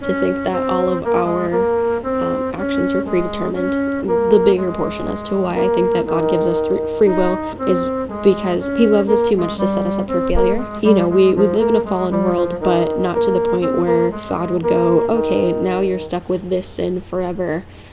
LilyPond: \new Staff \with { instrumentName = "bassoon" } { \time 4/4 \tempo 4 = 119 cis'4 c'4 ais8 gis8 ais4 | c'4 cis'4 gis4 cis'4 | ais4 gis2 ais4 | dis2 dis'4 c'4 |
gis4 cis'4 ais8 gis8 g4 | c'8 ais8 gis8 g8 gis8 f8 ais8 gis8 | g8 f8 dis4 ais4 c'8 ais8 | gis4 ais4 dis2 | }